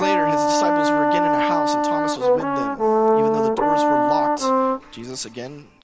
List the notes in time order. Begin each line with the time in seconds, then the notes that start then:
0.00 D4
2.19 B3
2.40 C#4
2.77 A3
3.59 D4
4.39 C4